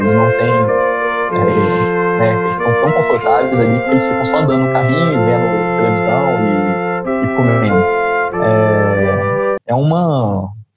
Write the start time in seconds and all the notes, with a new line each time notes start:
0.00 A3 F4 C5
0.66 A#3 D5
0.99 A#4
1.28 F3 A4 C5
2.57 A#3 A#4 D5
2.86 E5
3.20 A3 C5 F5
3.51 A#3 G4
3.85 C4 A4
4.47 C3 G4 E5
5.12 F3 A4 F5
7.04 C4 G4 E5
7.67 A3 F4 F5
8.31 F3 A4 D5
8.96 G3 G4 B4